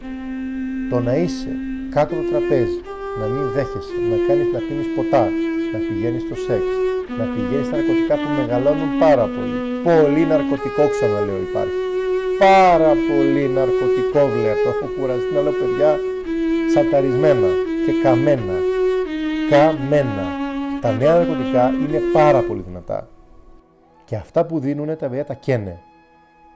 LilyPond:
\new Staff \with { instrumentName = "viola" } { \time 4/4 \tempo 4 = 85 c'2. f'4 | g'4. f'4 e'4.~ | e'4 fis'4 b4 e'8 d'8 | cis'4 b4 cis'4 gis'4 |
fis'2 e'4 fis'4 | gis'4 fis'2 e'4 | fis'4 e'4 fis'4 dis'4 | cis'4. c'16 ais16 c'4 f'4 | }